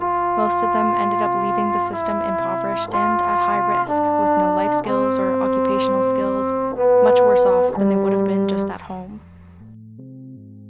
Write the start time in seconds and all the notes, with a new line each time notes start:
0.00 F4
1.92 E4
2.93 F4
3.87 D4
4.87 C4
6.75 B3
7.76 G3